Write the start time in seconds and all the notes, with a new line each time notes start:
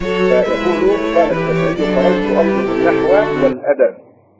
0.00 F#3 F#4 A4 C#5
0.41 G#3 E4 B4 E5
0.87 A3 C#5
1.11 A4
1.29 E3 G4 B4
1.55 C#5
1.75 F#3 D4 A4 D5
1.99 C5
2.20 G3 B4
2.40 E4 G4
2.54 F4
2.64 C3 E4 A4
3.08 D3 D4 F#4
3.32 C4